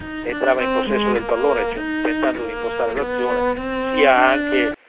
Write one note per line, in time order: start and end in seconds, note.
0.00 0.29 D#4
0.30 0.58 D4
0.58 0.86 C4
0.86 1.15 G#3
1.19 1.76 A#3
1.76 2.35 D#4
2.37 2.96 A#3
2.99 3.56 B3
3.56 4.15 C4
4.15 4.74 D4